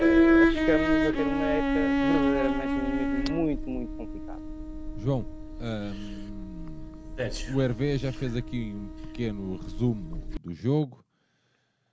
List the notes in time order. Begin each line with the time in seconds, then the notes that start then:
0.00 E4
0.55 D#4
1.14 C#4
3.45 D#4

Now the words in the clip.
arriscamos a ter uma época verdadeiramente muito, muito complicada. João, um o Hervé já fez aqui um pequeno resumo do jogo.